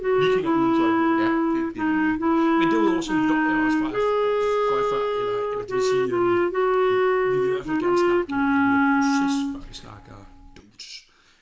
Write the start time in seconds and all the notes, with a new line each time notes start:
0.00 F#4
0.41 E4
1.75 D#4
2.18 E4
3.04 D#4
3.90 G#4
5.68 F#4
6.08 F4
6.51 F#4
7.64 D#4
7.80 F4
8.27 C#4